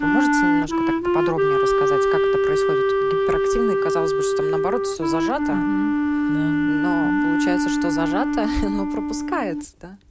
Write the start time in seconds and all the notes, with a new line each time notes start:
0.00 D4
0.68 E4
1.01 F4
1.34 G4
4.98 E4
5.33 D4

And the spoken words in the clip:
Вы можете немножко так поподробнее рассказать, как это происходит? Гиперактивный, казалось бы, что там наоборот все зажато, угу. да. но угу. получается, что зажато, но пропускается, да?